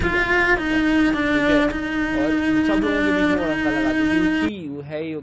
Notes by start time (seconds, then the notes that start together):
0.02 F4
0.57 D#4
1.13 D4
1.71 D#4
2.82 D4
3.38 D#4